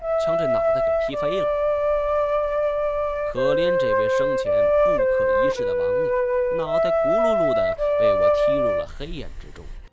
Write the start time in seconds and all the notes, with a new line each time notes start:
0.00 E5
1.12 D5
3.34 C5
4.44 D5
4.97 C5
5.55 B4
6.64 E5
7.76 D5